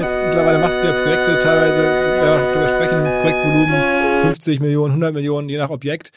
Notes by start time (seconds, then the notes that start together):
0.00 B3 F#4 D#5 F#5
3.04 G#5
3.67 C#4 F4 C#5
4.01 G#4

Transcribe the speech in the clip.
Jetzt mittlerweile machst du ja Projekte, teilweise, wenn wir darüber sprechen, Projektvolumen 50 Millionen, 100 Millionen, je nach Objekt.